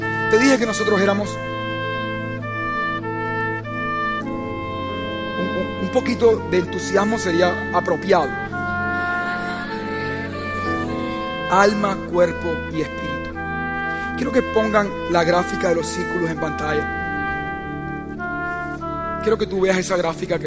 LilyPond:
\new Staff \with { instrumentName = "oboe" } { \time 4/4 \tempo 4 = 99 a'4 d''4 c''2 | d''4 a'4 d''4 c''4~ | c''2~ c''8 ais'8 a'4~ | a'4. g'8 f'2 |
a'4 d''4 c''2 | b'4 c''4 g'4. c''8~ | c''8 b'8 g'4 a'4 g'4~ | g'2 f'4 e'4 | }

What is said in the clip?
Te dije que nosotros éramos un, poquito de entusiasmo sería apropiado. Alma, cuerpo y espíritu. Quiero que pongan la gráfica de los círculos en pantalla. Quiero que tú veas esa gráfica que